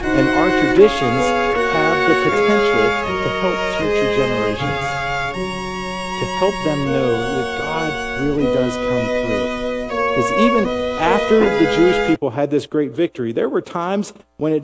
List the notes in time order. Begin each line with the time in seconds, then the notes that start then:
0.00 D#4 F#4 C5 F#5
0.76 C#4 G#4 C#5 F5
1.16 B3
1.52 A#3 F#4 F#5
2.28 G#3 G#4 F5
3.02 F#3 A#4 D#5
3.80 G#3 G#4 C5
4.56 C#3 C#5 F5
5.31 F#3 F#4 A#5
6.85 A#3 F#5
8.37 B3 B4 D#5
9.89 A#3 C#5
10.62 B3 B4 D#5
11.05 A#3
11.41 G#3 G#4 F5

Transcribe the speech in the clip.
And our traditions have the potential to help future generations, to help them know that God really does come through. Because even after the Jewish people had this great victory, there were times when it